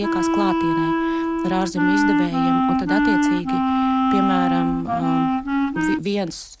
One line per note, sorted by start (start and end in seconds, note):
0.01 1.73 E4
1.73 2.29 D4
2.29 2.84 C4
2.84 3.41 D4
3.43 4.85 C4
4.85 4.99 A#3
4.99 5.42 C4
5.43 5.71 C#4
5.72 5.99 D#4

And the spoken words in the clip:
tiekās klātienē ar ārzemju izdevējiem, tad attiecīgi, piemēram, viens,